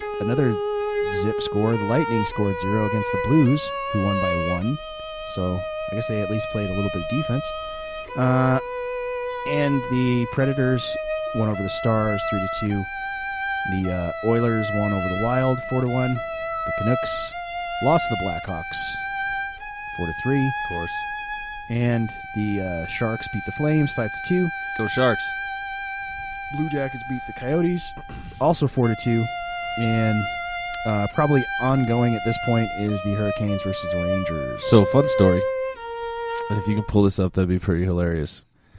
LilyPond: \new Staff \with { instrumentName = "violin" } { \time 4/4 \tempo 4 = 52 gis'4. ais'8 b'4 cis''4 | dis''2. b'4~ | b'4 dis''4 e''4 g''4 | e''4.~ e''16 f''16 e''4 f''4 |
g''4 gis''2 g''4~ | g''1~ | g''4 f''2 g''8 f''8~ | f''8 dis''8 d''4 c''4 ais'4 | }